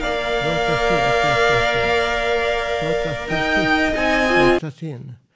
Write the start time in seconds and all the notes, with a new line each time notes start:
0.00 A#3 A#4 D5 F5
3.27 D#4 D#5 G5
3.93 C4 D#4 G#5
4.29 F4